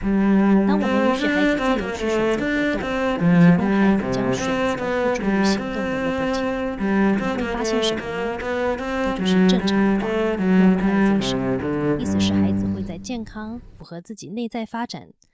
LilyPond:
\new Staff \with { instrumentName = "cello" } { \time 4/4 \tempo 4 = 150 g2 c'4 d'4 | c'8 ais8 a4 d'4 c'4 | f4 g4 c4 c'4 | b4 g4 c'2~ |
c'4 g4 c'8 ais8 a4 | ais4 b4 c'4 fis4 | g4 a4 fis4 g4 | c4 d4 g,2 | }